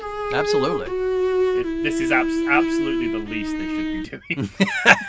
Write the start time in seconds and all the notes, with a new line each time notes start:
0.00 G#4
0.87 F#4
1.63 E4
3.26 D#4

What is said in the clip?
Absolutely. It, this is abs- absolutely the least they should be doing.